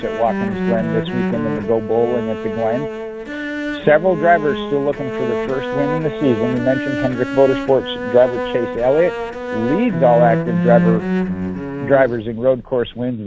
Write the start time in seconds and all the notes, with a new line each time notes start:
0.00 A3
0.26 G3
0.51 F#3
0.80 E3
1.06 F#3
1.33 D3
1.61 A3
3.26 D4
3.83 G#3
4.95 A3
5.49 B3
6.02 A3
6.57 D4
7.13 C#4
7.68 B3
8.79 A#3
9.33 B3
9.91 E3
10.46 F3
11.00 F#3
11.28 F#2
11.55 C#3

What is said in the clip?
at Watkins Glen this weekend in the Go Bowling at the Glen. Several drivers still looking for their first win in the season. We mentioned Hendrick Motorsports driver Chase Elliott leads all active driver drivers in road course wins